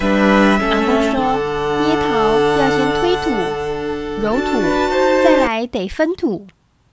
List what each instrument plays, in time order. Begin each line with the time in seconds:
0.00 cello G3, viola D4, violin B4 E5
0.59 cello A3, viola C#4, violin A4
1.17 cello D3, viola D4, violin F#5
4.31 cello D4, viola F#4, violin A5
4.62 violin B4
4.89 cello D#4, violin C5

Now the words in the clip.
阿公说捏陶要先推土、揉土，再来得分土，